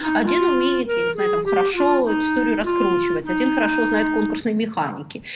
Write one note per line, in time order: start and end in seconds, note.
0.00 0.24 D#4
0.24 0.83 F4
0.85 1.15 A#4
1.15 1.44 G#4
1.44 1.73 G4
1.74 2.02 F4
2.02 2.62 D#4
2.62 3.21 F4
3.23 4.41 D#4